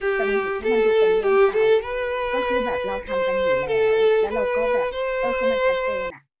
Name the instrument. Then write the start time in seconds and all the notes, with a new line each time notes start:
violin
0.01 G4
0.63 A4
1.22 G4
1.53 A4
1.81 B4
3.07 C5
3.67 A4
4.30 B4
4.91 C5